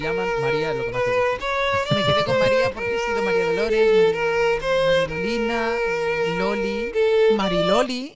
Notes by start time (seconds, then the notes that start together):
0.00 A#4
0.92 B4
1.40 C#5
1.85 D5
2.26 C5
2.76 A#4
3.68 A4
4.13 A#4
4.61 C5
5.08 A#4
6.93 A4
7.41 D5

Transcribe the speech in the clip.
llaman, María es lo que más te gusta. Me quedé con María porque he sido María Dolores, María Marielolina, eh, Loli, Mariloli.